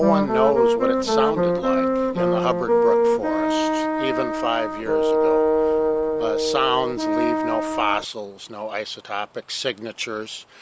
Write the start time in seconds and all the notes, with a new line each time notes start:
0.00 G3
0.27 A3
0.53 A#3
0.78 C4
1.06 A3
1.35 F3
1.61 C4
2.14 F3
2.65 A#3
3.22 D#4
4.86 D#3
6.95 D#4